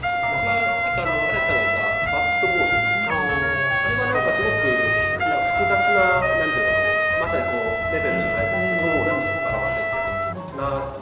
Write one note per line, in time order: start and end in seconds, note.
0.02 1.04 F5
1.04 2.06 E5
2.06 3.09 F5
3.09 4.13 C#5
4.14 5.17 D#5
5.20 6.21 F5
6.21 7.25 D#5
7.25 10.33 E5